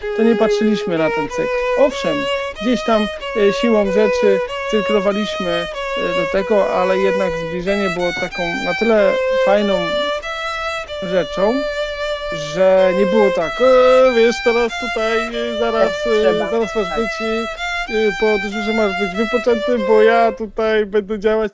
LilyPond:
\new Staff \with { instrumentName = "violin" } { \time 4/4 \tempo 4 = 94 gis'4. ais'8 b'4 cis''4 | dis''4 cis''4 b'4 cis''4 | dis''4 cis''4 b'2 | e''8 fis''8 g''4 c''4 d''4 |
e''4 d''2. | c''4 e''4 g''4 f''8 e''8 | d''2 e''4. f''8 | g''4 f''4 e''8 d''8 c''4 | }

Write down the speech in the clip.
to nie patrzyliśmy na ten cykl. Owszem, gdzieś tam e, siłą rzeczy cyrklowaliśmy e, do tego, ale jednak zbliżenie było taką na tyle fajną rzeczą, że nie było tak, e, wiesz, teraz tutaj e, zaraz, e, zaraz masz tak. być e, po dyżurze masz być wypoczęty, bo ja tutaj będę działać